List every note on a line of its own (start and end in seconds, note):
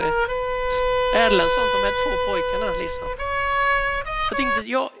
0.00 0.28 A#4
0.28 3.16 B4
3.18 4.04 C#5
4.04 4.32 D#5
4.32 4.60 C#5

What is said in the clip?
eh, Erlandsson, de här två pojkarna. Liksom. Jag tänkte, ja,